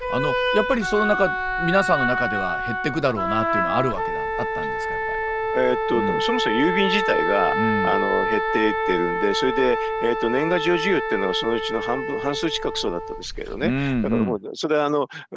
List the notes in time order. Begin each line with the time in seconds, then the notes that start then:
0.00 B4
0.80 F#4
3.15 E4
3.95 A4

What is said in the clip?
あのやっぱりその中皆さんの中では減っていくだろうなっていうのはあるわけだあったんですかやっぱり？えー、っと、うん、そもそも郵便自体が、うん、あの減っていってるんで、それで、えー、っと年賀状需要っていうのはそのうちの半分半数近くそうだったんですけどね、うんうん、だからもうそれはあの、